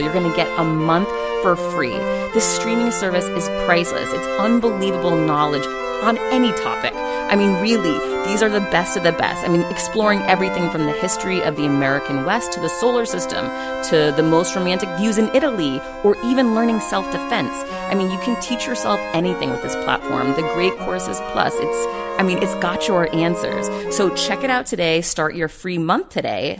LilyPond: <<
  \new Staff \with { instrumentName = "violin" } { \time 4/4 \tempo 4 = 78 f''4 d''4 c''4 f''4 | d''4 e''4 c''4 e''4 | fis''4 g''4 e''8 f''8 g''4 | a''4 g''8 f''8 e''8 f''8 g''4 |
a''4 g''2.~ | g''4 gis''2 ais''4 | gis''4 fis''4 f''4 dis''4 | cis''2 c''4 cis''4 | }
  \new Staff \with { instrumentName = "violin" } { \time 4/4 c''4 ais'4 c''2 | b'4 c''4 g'4 c''4~ | c''4 b'4 g'4 c''4~ | c''4 b'4 c''2~ |
c''1~ | c''2 cis''2 | c''4 ais'4 gis'8 cis''8 ais'4~ | ais'2 gis'2 | }
  \new Staff \with { instrumentName = "trombone" } { \time 4/4 f'2~ f'8 g'8 a'4 | g'2 e'4 g'4 | a'4 d'4 c'8 d'8 e'4 | f'8 e'8 d'4 a'4 g'4 |
f'4 e'2.~ | e'4 f'2 fis'8 f'8 | dis'4 cis'8 dis'8 f'4 fis'4 | f'4 dis'2 cis'4 | }
  \new Staff \with { instrumentName = "bassoon" } { \time 4/4 a4 ais4 f8 g8 f4 | g4 c'4 c4 c'8 b8 | a4 b4 c'2 | f4 g4 a4 e'4 |
f'4 c'2.~ | c'4 f'8 dis'8 cis'4 fis4 | gis4 ais8 c'8 cis'8 ais8 fis8 gis8 | ais8 gis8 g8 dis8 gis8 g8 f4 | }
>>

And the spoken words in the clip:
You're going to get a month for free. This streaming service is priceless. It's unbelievable knowledge on any topic. I mean, really, these are the best of the best. I mean, exploring everything from the history of the American West to the solar system to the most romantic views in Italy or even learning self defense. I mean, you can teach yourself anything with this platform. The Great Courses Plus, it's, I mean, it's got your answers. So check it out today. Start your free month today.